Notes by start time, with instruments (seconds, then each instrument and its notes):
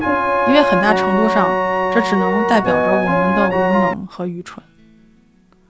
0.00 tuba C#4, trombone F4, horn C#5, trumpet G#5
0.85 tuba F#3, trombone F#4, trumpet A#5
2.16 horn A#4
2.64 tuba B3, horn D#5, trumpet G#5
3.06 tuba C#4, trombone F4, horn C#5
3.50 tuba F#3, trombone F#4, trumpet A#5
3.72 trombone F4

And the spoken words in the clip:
因为很大程度上，这只能代表着我们的无能和愚蠢。